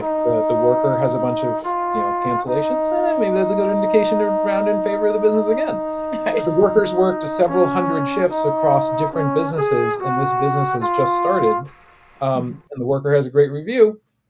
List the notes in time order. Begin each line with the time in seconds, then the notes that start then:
0.00 D#4
1.64 F4
2.46 D#4
7.48 C#4
8.29 D#4
9.12 C#4
9.57 G#4
9.99 F#4
10.81 F4